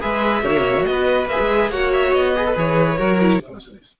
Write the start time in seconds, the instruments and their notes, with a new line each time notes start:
0.00 cello G#3, viola G#4, violin B4 E5
0.42 cello A#3, viola F#4, violin C#5
0.85 cello B3, violin B4 D#5
1.25 cello A#3, viola G#4, violin E5
1.39 cello G#3
1.69 cello A#3, viola F#4, violin C#5 F#5
1.92 violin E5
2.12 cello B3, violin D#5
2.36 viola G#4, violin B4
2.46 viola A4
2.54 cello E3, viola G#4, violin C#5
2.97 cello F#3, viola F#4, violin A#4
3.20 viola E4